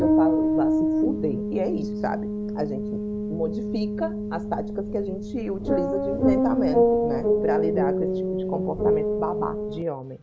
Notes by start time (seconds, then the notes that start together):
0.00 D#4
1.03 G#3
5.67 C#4
6.20 C4
6.72 A#3
7.22 G#3
7.74 F#3
8.78 G#3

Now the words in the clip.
eu falo, vá se fuder. E é isso, sabe? A gente modifica as táticas que a gente utiliza de enfrentamento, né? Pra lidar com esse tipo de comportamento babaca de homem.